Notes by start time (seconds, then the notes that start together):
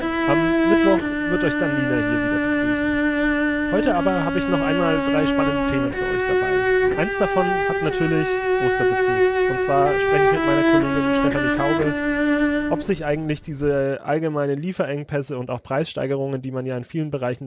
0.00 E4
0.99 D4
3.95 C#4
5.92 F#4
6.92 G4
7.90 F#4
9.86 G4
10.35 E4
10.82 C#4
11.34 D4
11.57 E4
11.83 D4